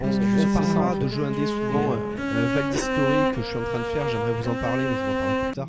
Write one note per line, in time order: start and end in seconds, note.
0.03 1.11 G3
1.11 2.17 G#3
2.17 2.73 C#4
2.80 3.34 C4
3.34 4.44 A#3
4.44 5.54 C4